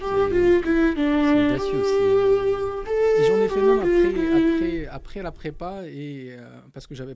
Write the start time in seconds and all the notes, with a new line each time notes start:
0.00 G4
0.31 F4
0.64 E4
0.96 D4
1.57 G4
2.86 A4
3.49 G4
3.82 F4
4.14 E4